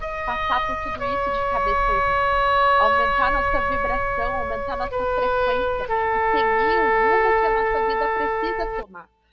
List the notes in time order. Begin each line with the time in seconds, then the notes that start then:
0.00 D#5
0.99 C#5
4.91 B4
5.88 A4